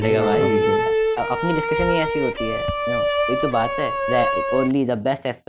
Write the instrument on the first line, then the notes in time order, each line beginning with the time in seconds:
violin
0.01 A4
1.17 A#4
2.36 D5
3.52 C#5